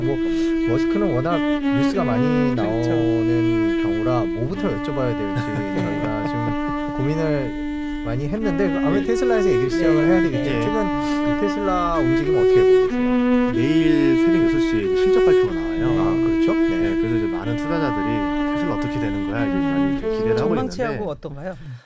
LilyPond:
\new Staff \with { instrumentName = "viola" } { \time 4/4 \tempo 4 = 93 e'2 d'8 cis'8 b4 | e'2. d'4~ | d'1~ | d'4 cis'4 fis'4 e'4 |
d'2~ d'8 e'8 fis'4 | b4 e'2 fis'4 | e'2. d'4~ | d'2 cis'4 a4 | }